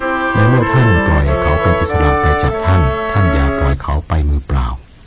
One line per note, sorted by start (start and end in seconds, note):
0.00 0.30 C4
0.00 1.22 E4
0.00 0.60 G4
0.00 1.23 C5
0.33 0.65 B3
0.60 0.92 A3
0.60 1.23 A4
0.92 1.23 G3
1.24 1.56 F3
1.24 3.42 A4
1.24 1.88 C#5
1.24 1.86 E5
1.56 1.87 E3
1.87 2.49 D3
1.87 2.51 D5
1.87 2.48 F#5
2.48 3.13 A3
2.48 3.73 C#5
2.48 3.73 E5
3.13 3.73 C#4
3.42 3.73 G#4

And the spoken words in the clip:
และเมื่อท่านปล่อยเขาเป็นอิสระไปจากท่านท่านอย่าปล่อยเขาไปมือเปล่า